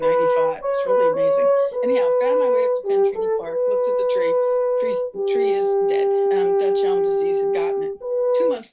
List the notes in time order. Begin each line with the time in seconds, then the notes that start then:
0.00 B4
0.61 C#5
0.86 B4
1.13 C#5
1.71 B4
2.84 G4
3.14 A4
3.43 B4
5.14 G4
8.01 B4